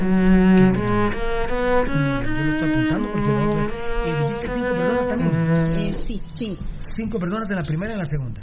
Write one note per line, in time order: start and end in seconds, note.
0.00 0.74 F#3
0.75 1.12 G#3
1.13 1.49 A#3
1.49 1.86 B3
1.86 2.23 C#4
2.24 2.96 D#4
2.96 3.69 G#3
3.69 4.43 A#3
4.47 5.18 B3
5.18 5.92 E3